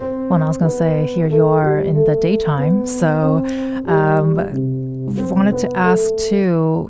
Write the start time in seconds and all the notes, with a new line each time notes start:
0.00 C4
0.63 B3
1.30 A3
1.64 G3
1.94 A3
2.57 B3
3.20 C4
3.87 G3
4.51 C3
5.17 C4
5.50 B3
5.82 A3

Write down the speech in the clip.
Well, I was going to say, here you are in the daytime. So, um, wanted to ask too.